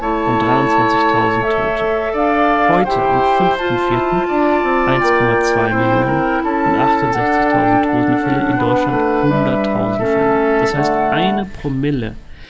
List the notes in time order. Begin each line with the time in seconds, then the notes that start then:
0.00 A3 E4 C#5 A5
1.42 A4 E5
2.12 D4 D5 F5
2.84 E4 G4 C5 G5
3.57 F4 A5
3.89 E4
4.28 D4 D5
4.63 C4
4.99 A#3 G5
5.69 C4 E4 C5
6.06 A#4
6.43 C#4 A4 A5
7.12 D4 F#5
7.50 G5
7.86 F#5
8.21 C#4
8.57 B3 B4
8.89 A3
9.28 G3 E5
9.98 A3 C#4 A4
10.69 D3 A3 F#5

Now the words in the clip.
und 23.000 Tote. Heute, am 5.4., 1,2 Millionen und 68.000 Todesfälle, in Deutschland 100.000 Fälle. Das heißt, eine Promille